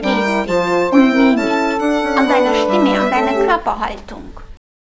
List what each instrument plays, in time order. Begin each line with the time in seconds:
0.00 bassoon G3, horn D4, saxophone A#4, violin G5
0.23 horn E4
0.46 bassoon F3, horn F4, saxophone C5, violin A5
0.90 bassoon C4, horn E4, violin G5
1.12 saxophone A#4
1.35 bassoon C#4, saxophone A4, violin A5
1.79 horn D4, bassoon D4, violin F#5
2.03 bassoon C#4
2.25 bassoon B3, saxophone B4
2.44 bassoon A3
2.67 bassoon G3, violin E5
3.10 bassoon A3, horn C#4, saxophone A4
3.32 saxophone G4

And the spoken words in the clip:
Gestik und Mimik, an deiner Stimme, an deiner Körperhaltung